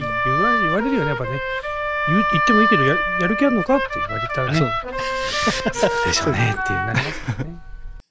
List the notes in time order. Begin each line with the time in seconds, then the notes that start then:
0.00 D5
0.78 A#4
1.23 C5
1.62 D5
3.67 C5
3.89 D5
4.08 E5
4.28 D5
4.53 E5
4.83 B3
4.91 C5
5.31 D5
5.52 C5
5.74 A#4
6.14 E4
6.37 G4
6.55 F#4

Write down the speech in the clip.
言われ、言われるよね、やっぱね。言う言ってもいいけど、ややる気あるのかって言われたらね。あそうね。そうでしょうねっていうなりますからね。